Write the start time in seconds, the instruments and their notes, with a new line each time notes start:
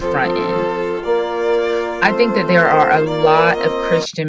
0.00 bassoon F3, trombone C4, violin F4 A4
1.03 trombone A#3, bassoon A#3, violin D5
2.01 bassoon A3, trombone C4, violin C5
3.04 trombone A#3, bassoon A#3, violin D5
3.53 trombone C4, violin D#5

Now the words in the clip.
front end. I think that there are a lot of Christian